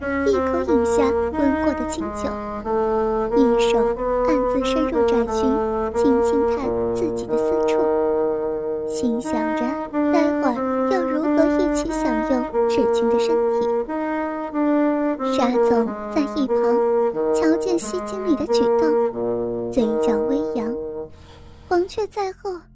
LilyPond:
\new Staff \with { instrumentName = "bassoon" } { \time 4/4 \tempo 4 = 91 cis'8 c'8 ais4 dis'4 gis4 | a4 ais4 b4 c'8 ais8 | a4 ais4 ais,4 dis4~ | dis2 dis'4 d'4 |
c'4 d'4 dis'4 ais4~ | ais4 dis'4 d'4 c'8 ais8 | gis4 ais4 dis4 gis4 | ais4 ais,4 dis2 | }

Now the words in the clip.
一口饮下温过的清酒，一手暗自深入窄裙，轻轻探自己的私处，心想着待会儿要如何一起享用芷晴的身体。沙总在一旁瞧见西经理的举动，嘴角微扬，黄雀在后